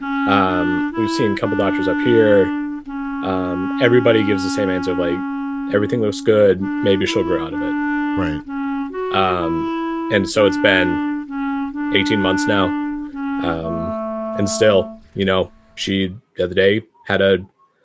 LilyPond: \new Staff \with { instrumentName = "clarinet" } { \time 4/4 \tempo 4 = 128 cis'4 d'4 e'4 d'4~ | d'2 cis'2~ | cis'1~ | cis'2 d'4 e'4 |
d'2 cis'4 fis'4 | e'2 d'2 | cis'4 d'2. | cis'4 a2. | }